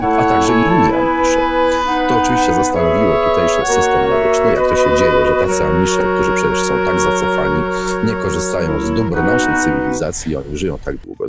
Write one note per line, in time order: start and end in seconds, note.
0.00 0.92 A3
0.00 1.82 E4
0.00 0.91 C#5
0.00 0.45 F#5
0.46 0.69 G#5
0.69 0.91 A5
0.91 3.65 B3
0.91 2.73 B4
0.91 1.83 G#5
1.83 2.73 D#4
1.83 2.75 F#5
2.73 3.64 G#4
2.73 4.56 C#5
2.73 3.61 E5
3.61 4.55 A#3
3.61 8.64 F#4
3.61 4.06 F#5
4.10 4.55 E5
4.55 5.46 B3
4.55 5.47 B4
4.55 5.46 D#5
5.46 9.10 F#3
5.46 9.11 A#4
5.46 9.11 C#5
8.64 9.10 E4
9.11 10.02 B2
9.11 10.02 D#4
9.11 10.04 F#4
9.11 10.02 B4